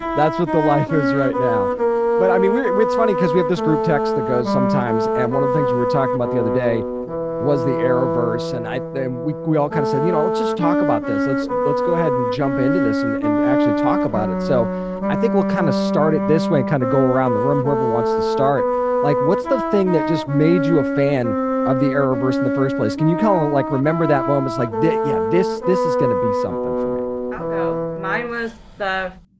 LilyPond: \new Staff \with { instrumentName = "bassoon" } { \time 4/4 \tempo 4 = 68 e'8 dis'8 cis'8 b8 ais4 b4 | a4 g8 a8 b4 b,4 | e2. a4 | d'8 cis'8 b4 cis'4 d'4 |
fis4 g2 c'8 b8 | a4 b4 e'8 dis'8 cis'4 | c'4 cis'4 dis'4 e'4 | a4 b4 b,4 e4 | }